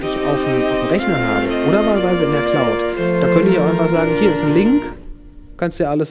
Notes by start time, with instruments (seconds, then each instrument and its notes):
0.00 cello C4, viola D#4, violin G4 D#5
0.95 cello A3, viola C4, violin F4 F5
1.49 violin D#5
1.95 viola A#3, cello A#3, violin D5
2.95 cello F3, viola A3, violin C5
3.46 violin A#4
3.92 cello A#2, viola D4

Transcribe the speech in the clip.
ich auf dem Rechner habe oder wahlweise in der Cloud, da könnte ich auch einfach sagen, hier ist ein Link, kannst dir alles